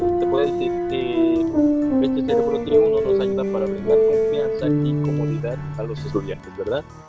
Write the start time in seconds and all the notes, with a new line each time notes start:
0.00 F4
1.13 E4
1.53 D4
1.90 C4
2.28 A#3
2.69 A3
3.05 G3
3.85 A3
4.60 D3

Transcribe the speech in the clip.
se puede decir que este cerebro triuno nos ayuda para brindar confianza y comodidad a los estudiantes, ¿verdad?